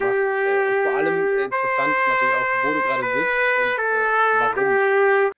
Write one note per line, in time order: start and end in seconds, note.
0.00 1.51 G4
1.51 3.02 C5
3.02 3.78 B4
3.78 4.54 A4
4.56 5.32 G4